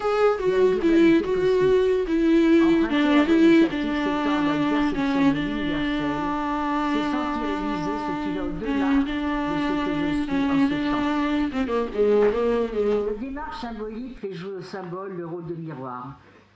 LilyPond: \new Staff \with { instrumentName = "viola" } { \time 4/4 \tempo 4 = 146 gis'4 fis'4 e'4 fis'4~ | fis'4 e'2 d'4 | e'4 d'2. | cis'4 d'2.~ |
d'1~ | d'4 cis'4 d'2~ | d'4 cis'4 d'2 | c'8 ais8 gis4 ais4 gis4 | }